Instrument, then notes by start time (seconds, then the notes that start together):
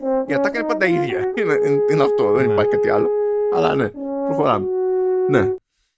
horn
0.00 C4
0.25 C#4
0.54 D#4
0.81 F4
1.08 F#4
1.34 G#4
3.94 C#4
4.50 F#4